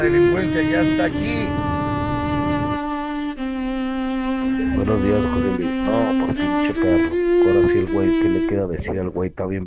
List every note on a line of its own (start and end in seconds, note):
0.00 0.35 F4
0.35 1.10 D#4
1.11 3.36 D4
3.36 4.85 C4
4.85 5.60 B3
5.60 6.35 C4
6.36 6.74 D4
6.75 7.11 E4
7.11 7.86 F4
7.86 8.61 E4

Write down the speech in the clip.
delincuencia ya está aquí. Buenos días, José Luis. No, pues pinche perro. Ahora sí el güey, ¿qué le queda decir al güey? Está bien